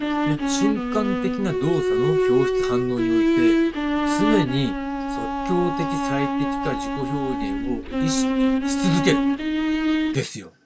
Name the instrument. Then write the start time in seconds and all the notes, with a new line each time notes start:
viola
0.00 D4
0.39 C#4
0.75 B3
1.48 F#4
2.97 E4
3.74 D4
4.46 C#4
7.91 C4
8.61 C#4
9.39 D#4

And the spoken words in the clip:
ね、瞬間的な動作の表出反応において常に即興的最適化自己表現を意識し続ける。ですよ。